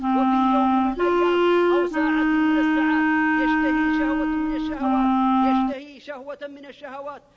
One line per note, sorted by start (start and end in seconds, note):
0.00 0.95 C4
0.96 1.90 F4
1.90 4.76 D#4
4.77 5.73 C4